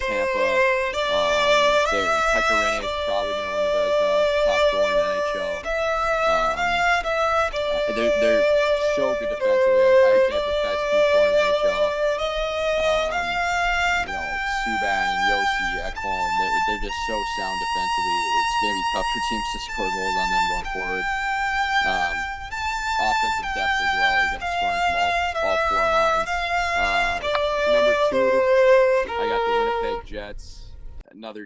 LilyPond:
\new Staff \with { instrumentName = "violin" } { \time 4/4 \tempo 4 = 64 c''4 d''4 e''4 d''4~ | d''2 e''4 f''8 e''8 | d''2 c''4 d''4~ | d''4 dis''4 f''4 g''4~ |
g''4 a''4 ais''2~ | ais''4 a''4 g''2 | a''4 g''4 f''4 e''4 | f''4 d''4 c''4 ais'4 | }